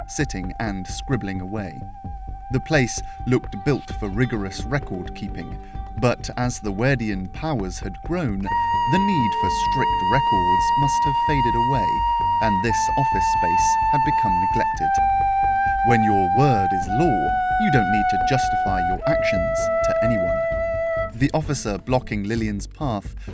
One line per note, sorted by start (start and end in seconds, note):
0.00 8.42 G5
8.45 12.66 A#5
12.68 14.77 A5
14.77 16.86 G5
16.86 18.97 F#5
19.00 21.11 E5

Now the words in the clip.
sitting and scribbling away. The place looked built for rigorous record keeping, but as the Werdian powers had grown, the need for strict records must have faded away, and this office space had become neglected. When your word is law, you don't need to justify your actions to anyone. The officer blocking Lillian's path